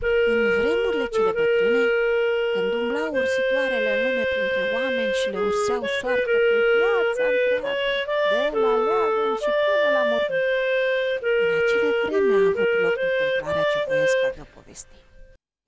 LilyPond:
\new Staff \with { instrumentName = "clarinet" } { \time 4/4 \tempo 4 = 134 ais'2~ ais'8 a'8 ais'4~ | ais'2. c''4~ | c''1 | gis'4 cis''8 b'8 ais'2 |
b'4 cis''4 d''4 a'4~ | a'4 d''2 c''4~ | c''4 ais'2 g'4 | ais'4 c''4 d''4 c''4 | }